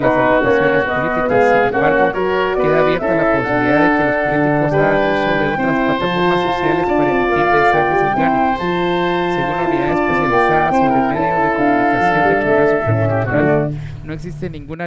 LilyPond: <<
  \new Staff \with { instrumentName = "flute" } { \time 4/4 \tempo 4 = 140 b'4 cis''4 dis''4 f''4 | fis''4 cis''4 d''4 e''4 | fis''2. g''4~ | g''2 a''2~ |
a''4 f''4 g''2 | a''1 | g''2 a''4 f''4~ | f''4 e''2 d''4 | }
  \new Staff \with { instrumentName = "oboe" } { \time 4/4 fis'2. gis'4 | fis'4 ais'4 b'4 a'4~ | a'2. b'4~ | b'4 c''2. |
d''2. c''4~ | c''2. d''4~ | d''4 c''8 ais'8 a'2~ | a'2~ a'8 g'8 fis'4 | }
  \new Staff \with { instrumentName = "horn" } { \time 4/4 dis'4 cis'4 b2 | cis'4 fis'2 e'4 | d'1~ | d'4 e'4 f'2~ |
f'2. e'4 | f'1~ | f'4 e'2. | d'2 cis'4 a4 | }
  \new Staff \with { instrumentName = "tuba" } { \time 4/4 b4 ais4 b4 gis4 | ais4 fis4 b4 cis'4 | d'2 d4 g4~ | g4 c'4 f4 f'8 e'8 |
d'8 c'8 ais8 a8 ais8 g8 c'4 | f2 f'8 e'8 d'8 c'8 | ais4 c'4 cis'4 d'4 | f8 g8 a4 a,4 d4 | }
>>